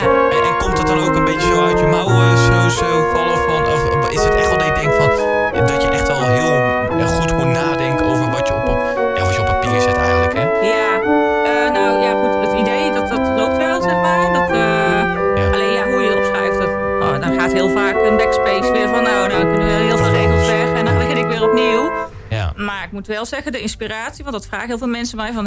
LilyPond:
<<
  \new Staff \with { instrumentName = "trumpet" } { \time 4/4 \tempo 4 = 87 cis''4 c''2 ais'4 | cis''2 dis''4 e''8 gis''8 | fis''4 dis''4 gis''2~ | gis''4 fis''4 d''4 e''4 |
fis''4 g''2. | a''4 g''4 d''2~ | d''4 e''2 dis''4 | e''2. c''4 | }
  \new Staff \with { instrumentName = "horn" } { \time 4/4 c''8 ais'4. a'4 f'4 | ais'2. b'4 | cis''4 b'2. | cis''2 b'4 a'4~ |
a'4 b'2 c''4~ | c''2 b'2~ | b'4 g'4 c''4 b'4~ | b'2. a'4 | }
  \new Staff \with { instrumentName = "trombone" } { \time 4/4 cis'8 f'8 fis'8 c'8 f'8 dis'8 cis'4 | f'2 fis'4 e'8 dis'8 | cis'4 fis'4 e'2~ | e'4 fis'2 e'4 |
d'2. e'4 | f'4 g'2.~ | g'4 e'4 fis'2 | gis'2. e'4 | }
  \new Staff \with { instrumentName = "tuba" } { \time 4/4 ais4 dis4 f4 ais,4 | ais8 b8 ais4 gis8 fis8 gis4 | ais4 b4 e4 e'8 dis'8 | cis'8 b8 ais4 b4 cis'4 |
d'4 g2 c'4 | f4 e8 f8 g2~ | g4 c'4 a4 b4 | e2. a4 | }
>>